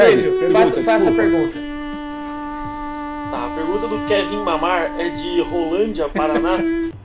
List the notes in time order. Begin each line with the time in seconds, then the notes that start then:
0.00 F#4
0.74 E4
1.53 D4
6.14 E4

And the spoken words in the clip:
pergunta, faça, faça a pergunta. Tá, a pergunta do Kevin Mamar é de Rolândia, Paraná.